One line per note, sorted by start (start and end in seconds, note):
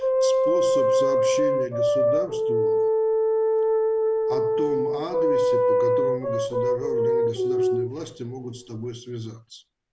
0.00 1.70 C5
1.71 2.28 D5
2.29 5.10 A4
5.10 6.21 B4
6.21 6.49 C#5
6.51 6.80 B4
6.81 7.35 A#4
7.35 7.91 F#4